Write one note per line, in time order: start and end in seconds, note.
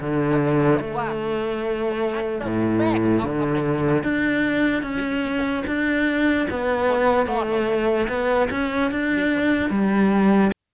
0.00 0.80 D3
0.80 2.42 A3
2.43 3.22 A2
3.22 4.03 D3
4.03 4.82 D4
4.82 5.63 C#4
5.66 6.48 D4
6.49 7.26 B3
7.26 8.07 A3
8.08 8.49 B3
8.50 8.91 C#4
8.91 9.70 D4
9.70 10.51 G3